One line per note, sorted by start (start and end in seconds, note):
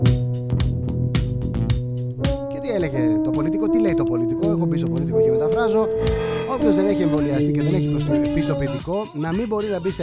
0.00 2.20 B2
2.20 2.93 C#4
2.94 3.66 D#4
3.66 4.38 E4
4.38 5.11 E3
5.11 6.57 A3
6.58 7.31 D4
7.32 8.05 D3
8.08 8.43 D4
8.43 8.79 C#4